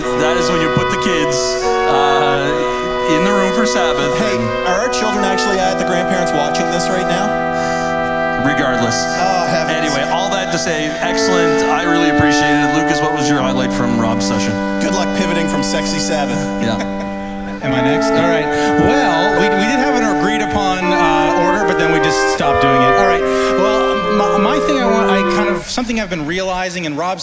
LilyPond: <<
  \new Staff \with { instrumentName = "flute" } { \time 4/4 \tempo 4 = 75 dis''4. e''8 fis''4 dis''4~ | dis''2. e''4~ | e''1~ | e''2~ e''8. fis''4~ fis''16~ |
fis''8. g''2.~ g''16~ | g''2 e''4 fis''4~ | fis''2 a''4 g''4 | f''4 dis''8 d''2~ d''8 | }
  \new Staff \with { instrumentName = "oboe" } { \time 4/4 b'2 cis''4 b'4~ | b'4. c''8 b'8 a'8 g'4~ | g'1~ | g'4.~ g'16 a'2~ a'16~ |
a'8. b'2.~ b'16~ | b'2 a'2~ | a'2 d''8 c''8 ais'8 c''8 | d''4 c''2 b'4 | }
  \new Staff \with { instrumentName = "clarinet" } { \time 4/4 fis'1~ | fis'2 b2~ | b1~ | b4.~ b16 cis'4 d'4~ d'16~ |
d'1~ | d'2 cis'4 d'4~ | d'2 f'4 g'4 | gis'8 g'4. gis'4 g'8 f'8 | }
  \new Staff \with { instrumentName = "bassoon" } { \time 4/4 b,4 b4 ais4 b4~ | b2 b,4 e4~ | e1~ | e4.~ e16 a4 d'4 d16~ |
d8. g2.~ g16~ | g2 a4 d4~ | d2 d'4 dis'4 | b4 c'4 f4 g4 | }
>>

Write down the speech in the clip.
that is when you put the kids uh, Uh, in the room for Sabbath. Hey, are our children actually at the grandparents watching this right now? regardless. Oh, heavens. Anyway, all that to say, excellent. I really appreciate it. Lucas, what was your highlight from Rob's session? Good luck pivoting from sexy Sabbath. Yeah. Am I next? All right. Well, we, we did have an agreed upon uh, order, but then we just stopped doing it. All right. Well, my, my thing I want, I kind of, something I've been realizing, and Rob's